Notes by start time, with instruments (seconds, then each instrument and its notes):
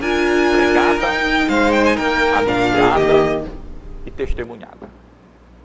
0.00 cello D4, viola F4, violin A#4 G#5
0.98 cello D#4, viola D#4, violin G5
1.48 cello G#3, violin C5 F5
1.71 violin G5
1.85 violin G#5
1.96 cello A#3, violin A#4 G5
2.46 cello A#2, viola D4, violin F5
2.72 violin G#4
2.93 cello D#3, viola A#3, violin G4 D#5